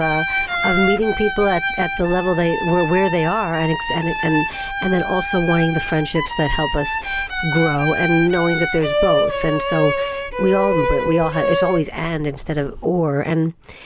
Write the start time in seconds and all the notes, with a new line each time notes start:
0.00 G5
0.47 F5
1.01 G5
2.03 A5
3.52 A#5
4.01 A5
4.51 G5
6.14 B5
6.28 A#5
6.77 A5
7.03 G5
7.29 F#5
7.78 G5
8.30 F#5
8.82 D5
9.30 C#5
10.31 B4
11.32 C#5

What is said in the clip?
uh, of meeting people at, at the level they where where they are and and and and then also wanting the friendships that help us grow and knowing that there's both. And so we all we all have it's always and instead of or and.